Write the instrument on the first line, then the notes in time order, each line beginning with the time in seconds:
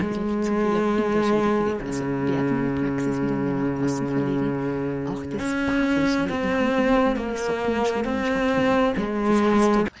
cello
0.00 G#3
1.80 C#3
5.39 C#4
6.28 C4
7.16 A#3
8.04 C4
8.96 G#3